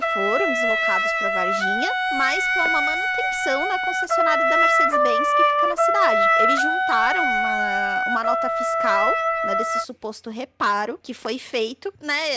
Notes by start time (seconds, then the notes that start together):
0.01 E5
1.60 F#5
4.09 E5
4.91 D5
5.77 E5
6.56 F#5
8.22 E5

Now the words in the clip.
foram deslocados para Varginha, mas para uma manutenção na concessionária da Mercedes-Benz que fica na cidade. Eles juntaram uma, uma nota fiscal né, desse suposto reparo que foi feito, né?